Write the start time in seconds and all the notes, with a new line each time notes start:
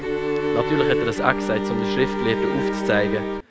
0.00 D3 D4 F#4 A4
1.14 G3 G4 A#4
2.26 D#4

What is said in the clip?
natürlich hat er das auch gesagt, um den Schriftgelehrten aufzuzeigen,